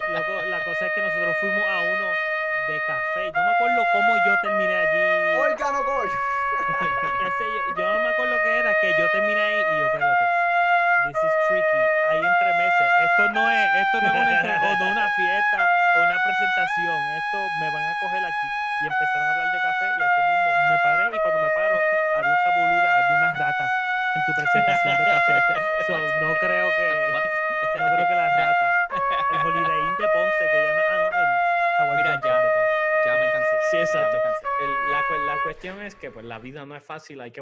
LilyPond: \new Staff \with { instrumentName = "trumpet" } { \time 4/4 \tempo 4 = 54 dis''2. f''4 | dis''4 cis''2 dis''4~ | dis''4 f''4 dis''4 f''4 | g''4 gis''4 f''8 fis''8 gis''4~ |
gis''4 fis''4 f''4 dis''4 | f''4 fis''4 f''4 dis''4~ | dis''4 f''4 cis''4 dis''4 | f''4 dis''2 cis''4 | }